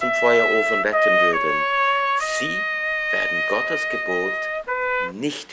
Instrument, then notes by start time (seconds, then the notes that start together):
trumpet
0.00 E5
0.92 D#5
1.32 C#5
2.20 D#5
4.66 B4